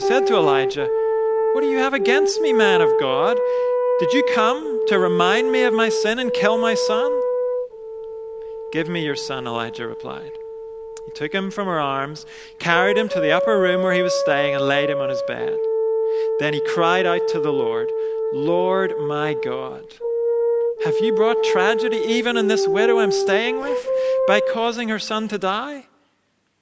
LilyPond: \new Staff \with { instrumentName = "horn" } { \time 4/4 \tempo 4 = 78 g'4 a'4. g'8 a'4 | b'2 a'2 | b'2 a'2~ | a'1~ |
a'8 b'8 cis''2. | a'1~ | a'2 ais'4 a'4~ | a'4 g'4. a'16 b'16 c''4 | }